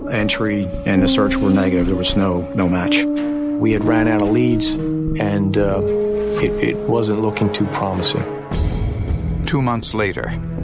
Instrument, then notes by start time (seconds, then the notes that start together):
tuba
0.00 C#4
0.93 C4
1.90 C#4
2.81 D4
3.79 D#4
4.74 D#3
5.71 G#3
7.60 C#3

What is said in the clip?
entry and the search were negative. There was no no match. We had ran out of leads, and uh, it, it wasn't looking too promising. Two months later,